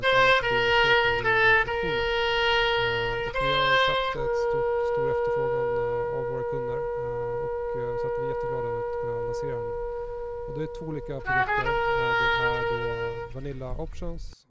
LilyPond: \new Staff \with { instrumentName = "oboe" } { \time 4/4 \tempo 4 = 144 c''4 ais'2 a'4 | ais'1 | c''2 ais'2~ | ais'1~ |
ais'1~ | ais'1~ | ais'2. fis'8 gis'8 | ais'1 | }